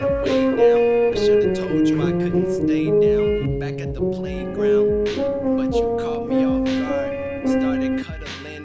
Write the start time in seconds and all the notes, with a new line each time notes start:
0.00 C#4
0.28 C4
0.57 A#3
1.14 G#3
1.43 F#3
1.69 D#3
2.01 F3
2.32 F#3
2.58 D#3
2.85 G#3
3.40 C#3
3.99 F#3
4.56 G#3
5.16 C#4
5.43 C4
5.71 A#3
6.29 C4
6.85 C#4
7.44 C4